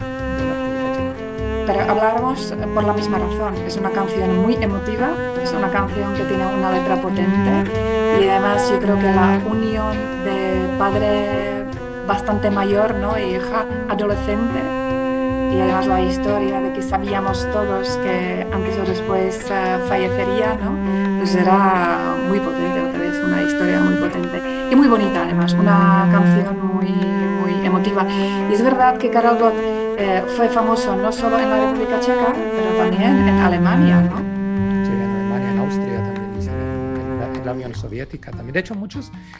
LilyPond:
\new Staff \with { instrumentName = "cello" } { \time 4/4 \tempo 4 = 51 c'4 a4 gis4 a4 | b4 c'4 g8 a8 b8 g8 | c'2 b2 | c'2~ c'8 b4 a8~ |
a8 b4 g4 c'4 d'8~ | d'8 c'4 f4 g4.~ | g8 a4 b4 c'8 b8 a8 | g8 f8 g2 c4 | }